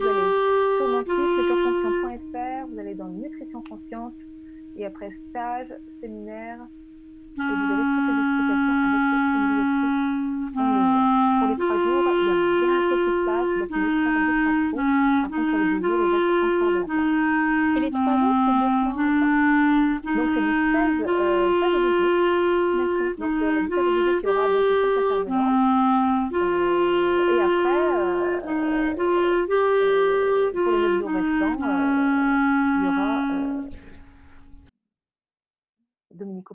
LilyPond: \new Staff \with { instrumentName = "clarinet" } { \time 4/4 \tempo 4 = 57 g'4 f'4 dis'2~ | dis'2. cis'4~ | cis'2 c'4 f'4~ | f'4 dis'4 cis'8 dis'8 f'4 |
dis'4 c'4 d'4 dis'4 | f'2 dis'8 f'8 g'4 | c'4 f'2 dis'8 f'8 | g'4 f'8 dis'8 cis'2 | }